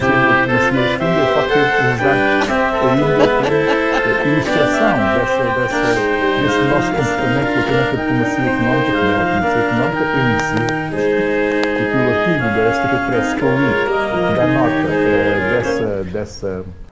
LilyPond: <<
  \new Staff \with { instrumentName = "clarinet" } { \time 4/4 \tempo 4 = 121 c''4. d''8 e''4 fis''4 | g''4 e''2 c''4~ | c''4 d''8 e''16 f''16 e''8 c''8 g''4~ | g''4 f''2. |
g''2 f''2 | g''2 c''2 | dis''4 f''2 cis''4 | dis''4. cis''8 c''4 ais'8 c''16 cis''16 | }
  \new Staff \with { instrumentName = "oboe" } { \time 4/4 g'4 a'8 b'8 c''2 | b'4 g'8 a'8 b'4 a'4~ | a'4 g'2~ g'8 ais'8 | c''2 ais'2~ |
ais'4 c''2 ais'4~ | ais'2 gis'2~ | gis'2. ais'4~ | ais'4 gis'8 g'8 gis'2 | }
  \new Staff \with { instrumentName = "cello" } { \time 4/4 e'4 f'4 g'4 a'4 | d'4 c'4 b4 e'4 | f'8 e'8 d'4 c'4. d'8 | dis'2 d'8 dis'8 f'8 d'8 |
dis'2. d'4 | dis'1~ | dis'4 cis'4. dis'8 f'4 | ais4 dis'2 f'8 cis'8 | }
  \new Staff \with { instrumentName = "tuba" } { \time 4/4 c4 c'4. b8 a4 | g4 c'4 gis4 a4~ | a4 b4 c'4. ais8 | gis8 g8 gis8 f8 ais8 c'8 d'8 ais8 |
dis'8 d'8 c'8 ais8 gis8 f8 ais4 | dis2 gis2~ | gis4 cis'4. c'8 ais8 gis8 | g8 f8 dis4 gis8 ais8 cis'8 ais8 | }
>>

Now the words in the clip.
sendo a diplomacia chunga, é o facto de ter usado a Índia como uh, ilustração dessa, dessa, desse nosso comportamento relativamente à diplomacia económica, que não é uma diplomacia económica, eu insisto, e pelo artigo da STP Press que eu li, que dá nota uh, dessa, dessa,